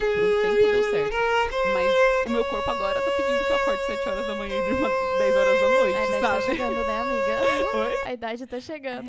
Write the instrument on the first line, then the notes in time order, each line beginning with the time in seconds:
violin
0.00 G#4
1.10 A#4
1.51 C5
2.27 C#5
4.49 C5
6.58 C#5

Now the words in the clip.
Por um tempo deu certo. Mas o meu corpo agora tá pedindo que eu acorde 7 horas da manhã e durma 10 horas da noite, A idade tá sabe? chegando, né, amiga? Oi? A idade tá chegando.